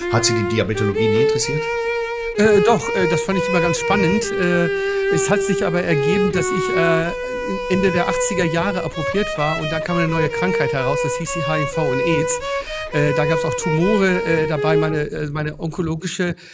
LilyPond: \new Staff \with { instrumentName = "violin" } { \time 4/4 \tempo 4 = 128 f'4. g'8 a'4 ais'4~ | ais'4 gis'4 ais'4 b'4 | ais'4 g'2.~ | g'8 gis'4 fis'4. b'4~ |
b'2. cis''8 dis''8 | e''8 dis''8 cis''8 b'8 ais'4 b'4 | cis''4 b'4. cis''8 dis''8 b'8~ | b'4 ais'8 b'8 ais'4 gis'4 | }